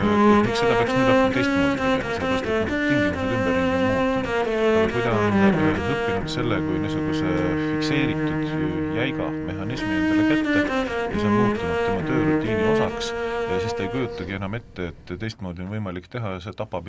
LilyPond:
\new Staff \with { instrumentName = "cello" } { \time 4/4 \tempo 4 = 135 gis4 ais4 c'4 cis'4 | c'8 ais8 c'8 a8 d'4 c'4~ | c'4. ais8 a4 ais8 gis8 | g8 dis8 ais4 dis2~ |
dis1~ | dis2 dis'4. d'8 | c'8 ais8 gis4 ais4 dis4 | a4 ais2. | }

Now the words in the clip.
miks seda peaks nüüd hakkama teistmoodi tegema, sellepärast et noh, tingimused ümberringi on muutunud. aga kui ta on õppinud selle kui niisuguse fikseeritud jäiga mehhanismi endale kätte ja see on muutunud tema töörutiini osaks, siis ta ei kujutagi enam ette, et teistmoodi on võimalik võimalik teha ja see tapab